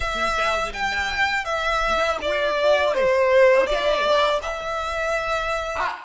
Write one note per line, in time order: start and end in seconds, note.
0.00 0.72 E5
0.73 1.44 G5
1.44 2.18 E5
2.21 2.93 D5
2.93 3.66 C5
3.66 4.39 D5
4.42 5.88 E5